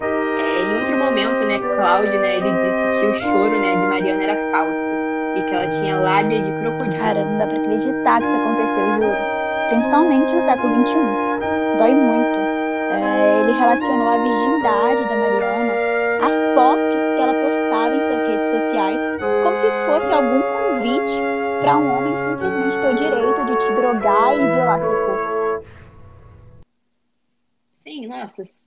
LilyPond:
<<
  \new Staff \with { instrumentName = "trumpet" } { \time 4/4 \tempo 4 = 75 dis''2 d''4 dis''4 | f''4 g''2.~ | g''2~ g''16 gis''4 g''8.~ | g''16 gis''2 g''4.~ g''16~ |
g''16 gis''4 ais''2 f''8.~ | f''16 g''2.~ g''8. | fis''4 f''2. | fis''4 cis''4 e''4 cis''4 | }
  \new Staff \with { instrumentName = "horn" } { \time 4/4 ais'4 c''4 d''4 c''4 | ais'1~ | ais'1~ | ais'16 c''4 ais'2~ ais'8.~ |
ais'16 c''4 ais'4 d''4.~ d''16~ | d''16 dis''2.~ dis''8. | c''4 cis''4 gis'2 | a'2 b'4. a'8 | }
  \new Staff \with { instrumentName = "trombone" } { \time 4/4 g'1 | f'4 dis'2.~ | dis'2~ dis'16 f'4 dis'8.~ | dis'4~ dis'16 f'4 dis'4.~ dis'16~ |
dis'16 c'4 f'4 ais'4.~ ais'16~ | ais'1 | gis'2 cis'2~ | cis'4 fis'4 e'2 | }
  \new Staff \with { instrumentName = "tuba" } { \time 4/4 dis'4 c'4 b4 c'4 | d'4 dis'2 dis4~ | dis4~ dis16 dis'4 d'4 cis'8.~ | cis'16 c'4 d'4 dis'4.~ dis'16~ |
dis'4~ dis'16 d'4 ais4.~ ais16~ | ais16 dis'2.~ dis'8. | gis4 cis'2 cis4 | fis8 gis8 a4 gis8 e8 a4 | }
>>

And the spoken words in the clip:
É, em outro momento, né, Cláudio, né, ele disse que o choro, né, de Mariana era falso e que ela tinha lábia de crocodilo. Cara, não dá pra acreditar que isso aconteceu, juro. Principalmente no século XXI. Dói muito. É, ele relacionou a virgindade da Mariana a fotos que ela postava em suas redes sociais, como se isso fosse algum convite para um homem simplesmente ter o direito de te drogar e violar seu corpo. Sim, nossa,